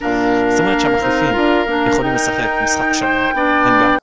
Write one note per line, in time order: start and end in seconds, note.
0.00 0.66 A#2
0.00 1.00 D4
0.00 3.00 A#4
0.00 2.01 F5
0.66 0.99 A#3
1.00 1.33 C4
1.00 1.32 D#4
1.32 1.66 D4
1.32 1.65 F4
1.66 1.99 A#3
1.66 2.00 D4
2.00 3.33 D#4
2.00 3.99 G5
3.00 3.33 C5
3.33 3.99 B3
3.33 3.99 D4
3.33 3.99 D5